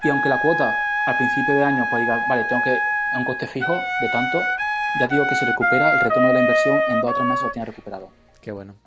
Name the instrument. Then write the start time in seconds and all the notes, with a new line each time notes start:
trumpet
0.00 G#5
3.60 F#5
4.58 G#5
5.09 F#5
5.60 F5
6.09 D#5
7.07 C#5